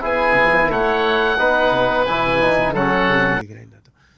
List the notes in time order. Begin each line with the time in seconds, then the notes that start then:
0.00 B3 E4 G#4 G#5
0.69 A3 C#5 F#5
1.38 B3 D#4 B4
2.05 E3 E4 G#5
2.41 D#4
2.72 F#3 C#4 A4 F#5